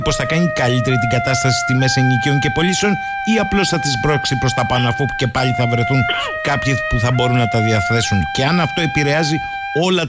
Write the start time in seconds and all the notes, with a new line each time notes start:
0.00 D#5
0.89 F5
1.79 G5
5.35 F5
6.23 D#5
7.13 F5
8.02 G5